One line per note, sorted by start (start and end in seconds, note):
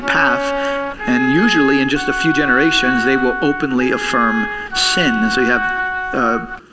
0.00 0.94 C#4
0.98 1.92 G#4
1.93 3.77 F#4
3.77 4.70 G#4
4.70 6.58 F#4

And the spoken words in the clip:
path. And usually, in just a few generations, they will openly affirm sin. And so you have uh,